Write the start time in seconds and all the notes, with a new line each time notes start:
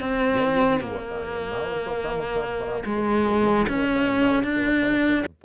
0.00 C4
0.80 A#3
2.85 G#3
3.68 C#4
4.43 D4